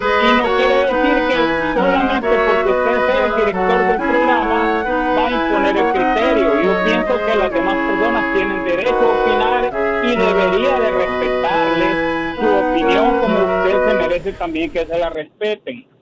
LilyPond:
<<
  \new Staff \with { instrumentName = "flute" } { \time 4/4 \tempo 4 = 136 dis''4 fis''2 gis''4 | fis''4 e''4 dis''4. e''8 | fis''4 gis''4 fis''2 | gis''4 fis''4 e''4 dis''4~ |
dis''4 cis''2. | fis''2 e''2 | dis''2 gis''2 | fis''2 e''4 dis''4 | }
  \new Staff \with { instrumentName = "oboe" } { \time 4/4 b'4 cis''4 b'2 | ais'8 c''8 cis''4 b'2 | a'4 gis'4 cis''4 b'4~ | b'4 cis''8 dis''4 cis''4. |
c''4 gis'2. | b'2 gis'4 ais'4 | b'1~ | b'4 cis''8 b'4 ais'8 b'4 | }
  \new Staff \with { instrumentName = "clarinet" } { \time 4/4 gis'4 fis'4 dis'4 e'8 dis'8 | cis'4 fis'2 gis'4 | fis'4 e'2 dis'4 | e'4. dis'8 e'8 gis'8 a'8 dis'8 |
gis'8 fis'8 e'2. | fis'2 gis'4 fis'4~ | fis'2 e'2 | dis'4 cis'4 fis'2 | }
  \new Staff \with { instrumentName = "bassoon" } { \time 4/4 gis4 ais4 b4 e4 | fis8 gis8 ais4 b4 gis4 | fis4 cis'8 b8 a4 b4 | e'8 cis'8 ais8 c'8 cis'4 fis4 |
gis4 cis2. | dis2 cis4 fis4 | b4 b,4 e2 | b4 ais4 fis4 b4 | }
>>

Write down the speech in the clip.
y no quiere decir que solamente porque usted sea el director del programa va a imponer el criterio. Yo pienso que las demás personas tienen derecho a opinar y debería de respetarles su opinión como usted se merece también que se la respeten.